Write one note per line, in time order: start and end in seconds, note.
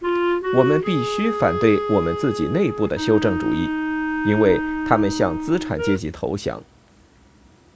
0.01 0.41 F4
0.41 0.82 F#4
0.82 2.92 G#4
2.94 5.76 D#4
5.76 5.97 A#4